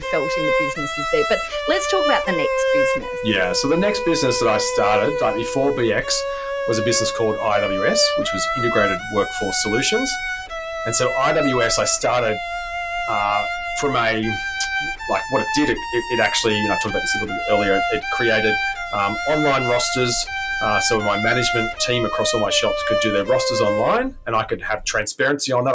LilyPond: \new Staff \with { instrumentName = "violin" } { \time 4/4 \tempo 4 = 80 c''4 e''4 d''4 c''4 | b'1 | cis''2 d''4 e''4 | fis''2 e''2 |
f''2. g''4 | a''4 ais''4 a''8 g''8 f''4 | g''4 f''2 g''4 | f''4 dis''4 d''4 c''4 | }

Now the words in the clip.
felt in the businesses there. But let's talk about the next business. Yeah. So the next business that I started, like before BX, was a business called IWS, which was Integrated Workforce Solutions. And so IWS, I started uh, from a like what it did, it, it, actually, know, I talked about this a little bit earlier. It created um, online rosters. Uh, so my management team across all my shops could do their rosters online, and I could have transparency on that.